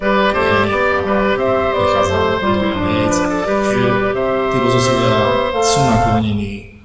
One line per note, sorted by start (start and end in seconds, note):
0.00 0.33 G3
0.00 2.42 G4
0.00 0.33 B4
0.00 1.37 D5
0.33 0.68 A3
0.33 0.66 C5
0.66 1.03 B3
0.66 1.01 D5
1.03 1.36 G3
1.03 1.38 B4
1.36 1.70 C4
1.36 3.09 C5
1.36 1.72 E5
1.73 2.07 B3
1.73 2.06 D5
2.06 2.40 A3
2.06 2.75 C5
2.40 2.75 G3
2.40 2.58 F4
2.58 2.75 E4
2.75 3.46 F3
2.75 3.44 D4
2.75 4.14 D5
3.09 3.26 B4
3.29 3.46 A4
3.44 4.13 G3
3.44 5.51 G4
3.44 4.14 B4
4.13 4.81 C3
4.13 6.21 C5
4.13 5.52 E5
4.81 5.16 C4
5.22 5.52 B3
5.52 6.21 A3
5.52 6.22 A4
5.52 6.21 F5